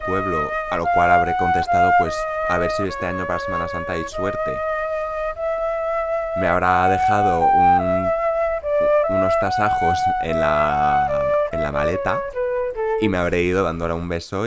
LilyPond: \new Staff \with { instrumentName = "flute" } { \time 4/4 \tempo 4 = 146 dis''2 f''4 fis''4 | f''4 dis''2 cis''4~ | cis''2 dis''2~ | dis''4 e''2. |
fis''2 g''4 e''4~ | e''4 d''4 e''4 fis''4~ | fis''4 e''4 fis''4 d''4 | e''8 d''8 cis''4 b'4 a'4 | }